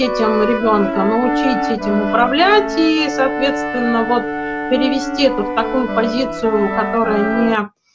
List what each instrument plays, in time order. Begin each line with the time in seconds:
0.00 bassoon B3, clarinet F#4, oboe B4, flute D5
0.59 bassoon C#4, clarinet E4, flute E5
0.92 oboe A4
1.19 bassoon D4, clarinet D4, flute F#5
1.45 clarinet C#4
1.76 bassoon G3, clarinet D4, oboe B4, flute E5
2.32 bassoon A3, clarinet C#4, oboe A4
2.93 bassoon D3, clarinet D4, flute F#5
4.73 bassoon D4
4.97 bassoon C#4
5.24 bassoon B3, oboe B4
5.55 bassoon A3
5.84 bassoon G3, flute E5
6.14 bassoon E3
6.42 bassoon A3, clarinet C#4, oboe A4
6.67 bassoon G3, clarinet B3
7.00 bassoon F#3, clarinet C#4, oboe G4
7.30 bassoon E3